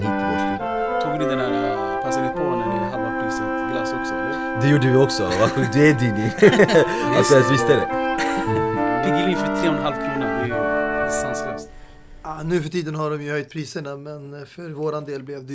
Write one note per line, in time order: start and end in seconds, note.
0.00 0.58 G3
0.00 0.57 D4
0.00 0.58 B4
0.00 0.59 G5
0.57 0.85 A3
0.57 1.15 A4
0.57 7.00 C5
0.57 1.17 F5
0.85 1.14 B3
1.17 1.45 C4
1.17 2.03 G4
1.17 1.46 E5
1.45 1.73 D4
1.45 1.75 F5
1.73 2.02 E4
1.73 2.33 G5
2.03 2.32 C4
2.03 2.32 E4
2.32 2.62 F3
2.32 2.90 F4
2.32 2.91 A5
2.64 2.92 G3
2.91 6.41 C4
2.91 6.42 E4
2.91 6.41 G5
6.42 6.70 F4
6.42 7.85 F4
6.42 7.56 A5
6.70 6.98 E4
6.98 7.26 D4
6.98 7.87 D5
7.26 7.55 C4
7.55 7.85 A#3
7.55 8.44 G5
7.85 8.16 C4
7.85 9.02 E4
7.85 8.17 C5
8.16 8.44 C#4
8.16 8.46 A#4
8.44 8.73 A3
8.44 9.31 A4
8.44 8.74 A5
8.73 9.00 D4
8.73 9.31 F5
9.00 9.29 D3
9.00 9.89 D4
9.31 9.87 G3
9.31 9.89 A#4
9.31 10.47 E5
9.87 10.45 A3
9.87 10.49 C#4
9.87 10.18 A4
10.19 10.48 G4
10.48 11.65 D3
10.48 11.66 A3
10.48 11.64 F#4
10.48 11.64 D5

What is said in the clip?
hit till vår studio. Tog ni den här, uh, passade ni på när det är halva priset glass också eller? Det gjorde vi också, vad sjukt du är Dini! just att du ens det, visste det. det. Piggelin för 3,5 krona, det är, det är sanslöst. ah, nu för tiden har de ju höjt priserna men för våran del blev det